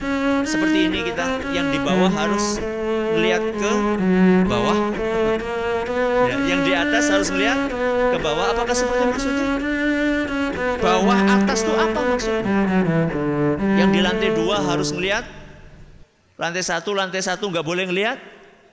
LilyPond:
\new Staff \with { instrumentName = "cello" } { \time 4/4 \tempo 4 = 128 cis'4 dis'4 ais8 c'8 cis'4 | fis8 gis4 a2 gis8~ | gis8 fis4 gis4 a4 ais8~ | ais8 b4 cis'4 d'4 cis'8~ |
cis'8 b4 ais4 b4 cis'8~ | cis'8 d'4. cis'8 b8 a8 g8~ | g8 a4 b8 a8 g8 fis8 e8 | d4 g4 a4 d4 | }